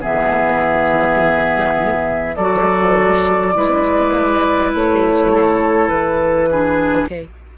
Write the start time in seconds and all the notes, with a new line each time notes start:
0.00 E3 B3 G#4 E5
2.36 F#3 F#4 A4 D5
3.54 G#3 E4 B4
4.74 A3 C#5
5.32 A4
5.88 E3 B4
6.50 D4 G#4